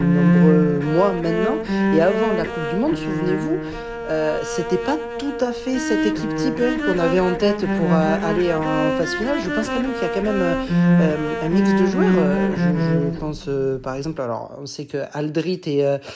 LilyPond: \new Staff \with { instrumentName = "cello" } { \time 4/4 \tempo 4 = 146 f2 ais4 a4 | g4 a4 ais4 dis4~ | dis4 ais2.~ | ais2 dis'4 dis4 |
dis'8 d'8 c'8 ais8 gis8 g8 f8 g8 | gis8 ais8 c'4 f'8 e'8 d'8 c'8 | ais4 c'4 f4 ais4 | g4 fis4 g8 f8 e4 | }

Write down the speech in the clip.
nombreux mois maintenant. Et avant la Coupe du Monde, souvenez-vous, euh, c'était pas tout à fait cette équipe type hein, qu'on avait en tête pour euh, aller en phase finale. Je pense quand même qu'il y a quand même euh, un mix de joueurs. Je, je pense par exemple, alors on sait que Aldrit et,